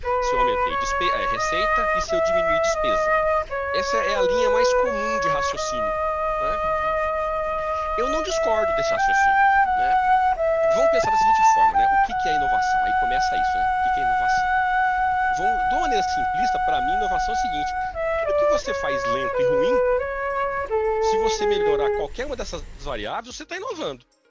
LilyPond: \new Staff \with { instrumentName = "flute" } { \time 4/4 \tempo 4 = 87 b'4 cis''4 dis''4 e''4 | dis''4 cis''4 b'4 cis''4 | dis''1 | e''4 g''4 fis''4 e''4 |
a''4 g''8 fis''2~ fis''8~ | fis''1~ | fis''2 e''8 d''8 cis''4 | b'4 cis''4 a'4 gis'4 | }